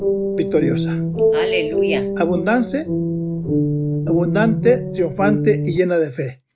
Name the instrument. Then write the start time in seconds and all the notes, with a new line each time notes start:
tuba
0.00 G3
0.56 E3
1.16 A3
1.72 G3
2.28 F#3
2.86 E3
3.47 D3
4.04 E3
4.61 F#3
5.18 D3